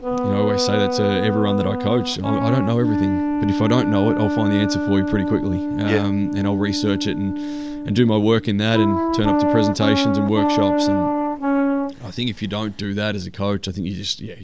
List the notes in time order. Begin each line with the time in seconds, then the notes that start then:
0.00 B3
2.19 C#4
2.73 D4
8.70 E4
9.21 D4
9.75 C#4
10.32 D4
11.38 C#4